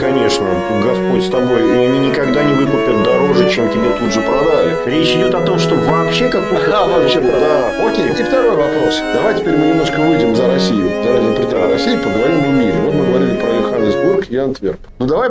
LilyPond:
<<
  \new Staff \with { instrumentName = "violin" } { \time 4/4 \tempo 4 = 135 cis''2. dis''4~ | dis''4 e''4 cis''4. d''8 | e''2. dis''4 | e''2.~ e''16 dis''8.~ |
dis''16 gis''2. fis''8.~ | fis''4~ fis''16 f''2 dis''8.~ | dis''2 f''2~ | f''4 dis''2 cis''4 | }
  \new Staff \with { instrumentName = "horn" } { \time 4/4 gis'4 ais'2 b'4~ | b'2 a'2 | b'4 a'4. gis'8 fis'4 | gis'2~ gis'16 b'4.~ b'16~ |
b'16 dis''4 cis''8 ais'8 b'8 ais'4~ ais'16~ | ais'16 gis'2 ais'4.~ ais'16~ | ais'16 gis'2.~ gis'8. | ais'2 gis'2 | }
  \new Staff \with { instrumentName = "horn" } { \time 4/4 f'2 fis'2~ | fis'4 e'2 fis'4 | e'8 d'8 cis'4 b2~ | b2~ b16 gis'4 fis'8.~ |
fis'4~ fis'16 e'4 f'4 dis'8.~ | dis'4~ dis'16 cis'2~ cis'8.~ | cis'16 c'4.~ c'16 cis'2~ | cis'2 c'4 f'4 | }
  \new Staff \with { instrumentName = "cello" } { \time 4/4 cis'4 ais4 fis4 b4~ | b8 a8 gis4 a8 gis8 fis4 | gis4 a4 b4 b,4 | e2~ e16 gis8 ais8 b8.~ |
b16 c'4 cis'4 d'4 dis'8.~ | dis'16 c'4 cis'4 ais4 fis8.~ | fis16 gis4.~ gis16 cis'4. c'8 | ais8 gis8 fis4 gis4 cis4 | }
>>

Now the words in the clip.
конечно. Господь с тобой. И они никогда не выкупят дороже, чем тебе тут же продали. Речь идет о том, что вообще какую-то а, вообще да. Окей. И второй вопрос. Давай теперь мы немножко выйдем за Россию, за пределы да. России, поговорим о мире. Вот мы говорили про Йоханнесбург и Антверп. Ну, давай